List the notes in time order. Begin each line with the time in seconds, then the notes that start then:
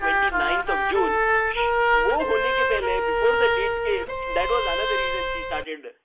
0.00 G4
0.31 F4
0.66 G4
0.93 A4
1.55 A#4
2.19 C5
2.81 A#4
4.07 C5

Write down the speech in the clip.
29th of June. वो होने के पहले before the date came, that was another reason she started